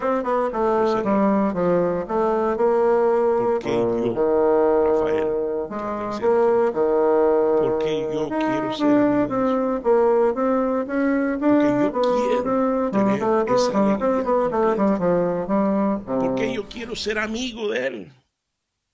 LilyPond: \new Staff \with { instrumentName = "bassoon" } { \time 4/4 \tempo 4 = 116 c'8 b8 a4 g4 f4 | a4 ais2 ais,4 | dis2. gis4 | ais4 dis2. |
dis'4 d'4 c'4 ais4 | c'4 cis'4 d'4 b4 | c'4 g8 a8 b8 g8 c'8 b8 | a8 g8 f4 g4 c4 | }